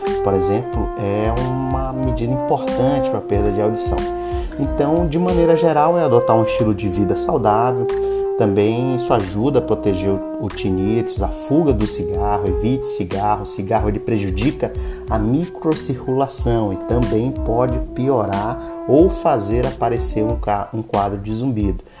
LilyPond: \new Staff \with { instrumentName = "horn" } { \time 4/4 \tempo 4 = 94 g'4 f'2 dis'8 d'8 | c'4 f'2 dis'4 | ais'4 c''4. f'4 g'8~ | g'4. f'4 dis'4.~ |
dis'8 fis'4 dis'4 gis'4.~ | gis'8 fis'2.~ fis'8~ | fis'2 e'4 dis'4 | e'2. fis'8 d'8 | }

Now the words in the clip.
por exemplo, é uma medida importante para a perda de audição. Então, de maneira geral, é adotar um estilo de vida saudável, também isso ajuda a proteger o, tinnitus, a fuga do cigarro, evite cigarro. O cigarro ele prejudica a microcirculação e também pode piorar ou fazer aparecer um, um quadro de zumbido.